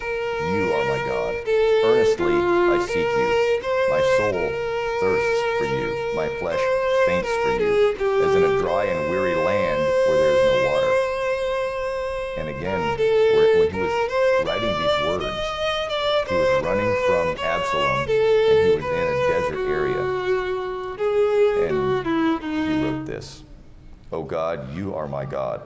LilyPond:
\new Staff \with { instrumentName = "violin" } { \time 4/4 \tempo 4 = 83 ais'2 a'4 f'4 | ais'4 c''4 ais'2~ | ais'4 c''4 ais'8 gis'8 g'4 | c''1~ |
c''4. ais'8 a'4 ais'8 c''8 | d''4 dis''4 d''8 c''8 b'4 | cis''4 a'4 b'4 fis'4~ | fis'4 gis'4 fis'8 e'8 dis'4 | }